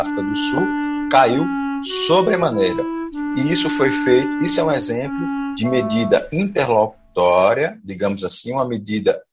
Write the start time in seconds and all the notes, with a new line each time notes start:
0.00 D4
1.24 C#4
1.86 F#4
2.48 E4
3.10 D4
4.99 C#4
5.59 A3